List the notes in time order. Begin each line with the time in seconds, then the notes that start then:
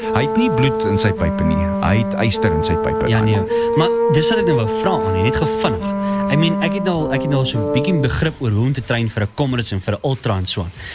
0.00 A3
1.16 G3
2.31 A3
3.47 A#3
4.62 A3
5.78 G3
6.97 C3
7.51 D3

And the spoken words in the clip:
Hy het nie bloed in sy pype nie. Hy het eyster in sy pype. Ja nee. man. Maar dis wat ek nou wou vra aan, net gevinnig. I mean, ek het nou al ek het nou al so 'n bietjie begrip oor hoe om te train vir 'n Comrades en vir 'n Ultra en so aan.